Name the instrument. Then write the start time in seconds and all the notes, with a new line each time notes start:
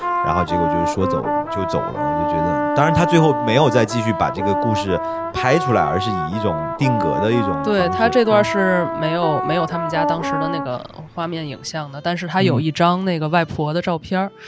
trombone
0.00 F4
0.47 D4
0.99 C4
1.24 D4
1.45 E4
1.94 D4
3.88 E4
4.38 D4
4.86 E4
5.34 F#4
6.31 E4
6.82 D4
7.28 C#4
7.76 F#4
8.24 E4
9.21 F#4
9.72 E4
9.93 D4
10.20 C#4